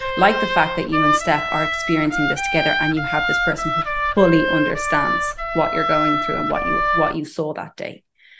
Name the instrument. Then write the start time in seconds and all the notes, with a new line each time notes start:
oboe
0.00 C5
0.92 D5
1.19 E5
2.09 F5
2.35 G5
2.95 F5
3.57 E5
3.85 D5
4.16 C5
4.74 D5
5.37 E5
6.53 D5